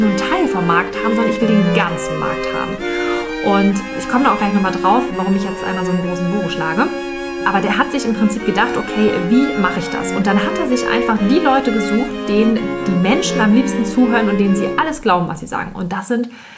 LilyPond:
<<
  \new Staff \with { instrumentName = "violin" } { \time 4/4 \tempo 4 = 129 c''4 g'4 c''4 d''4 | dis''2 f''4 g''4 | gis''2. ais''4~ | ais''4 gis''2.~ |
gis''2 fis''2 | f''4 fis''8 f''8 dis''4 cis''4 | dis''4 f''4 dis''4 cis''4~ | cis''2 c''4 cis''4 | }
  \new Staff \with { instrumentName = "violin" } { \time 4/4 g'2 gis'8 c''4 b'8 | c''2 ais'2 | c''2 cis''2~ | cis''1~ |
cis''4. c''8 ais'4 gis'4~ | gis'4 ais'4 c''4 ais'4 | gis'2~ gis'8 fis'8 f'4 | g'8 gis'8 ais'4 gis'2 | }
  \new Staff \with { instrumentName = "viola" } { \time 4/4 dis'4 d'4 dis'4 gis'4 | g'2 f'4 dis'4~ | dis'2 f'4 fis'4~ | fis'4 f'2.~ |
f'2 fis'8 f'8 dis'4 | cis'2 gis'8 fis'8 f'4 | dis'4 cis'4 c'4 cis'8 c'8 | ais4 dis'2 f'4 | }
  \new Staff \with { instrumentName = "cello" } { \time 4/4 c'4 ais4 gis4 f4 | c'2 d'4 dis'4 | c'4 gis4 cis'4 fis8 gis8 | ais8 fis8 cis'2.~ |
cis'4 ais8 cis'8 dis'8 cis'8 c'4 | cis'8 c'8 ais8 fis8 gis4 ais4 | c'4 cis'4 gis4 cis4 | dis8 f8 g4 gis4 cis4 | }
>>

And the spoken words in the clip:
nur einen Teil vom Markt haben, sondern ich will den ganzen Markt haben. Und ich komme da auch gleich nochmal drauf, warum ich jetzt einmal so einen großen Bogen schlage. Aber der hat sich im Prinzip gedacht, okay, wie mache ich das? Und dann hat er sich einfach die Leute gesucht, denen die Menschen am liebsten zuhören und denen sie alles glauben, was sie sagen. Und das sind